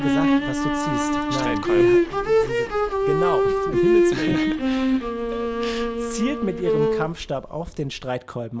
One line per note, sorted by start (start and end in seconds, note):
0.00 0.39 C#4
0.39 1.64 D4
1.65 2.06 F4
2.12 2.26 G4
2.26 2.46 A4
2.48 2.69 A#4
2.69 2.90 G#4
2.90 3.73 G4
3.73 4.14 F4
4.15 4.57 D#4
4.58 5.00 C4
5.01 6.63 A#3
6.63 7.05 A3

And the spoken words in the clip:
gesagt, was du ziehst. Streitkolben. wie diese, genau, um Himmels Willen. Zielt mit ihrem Kampfstab auf den Streitkolben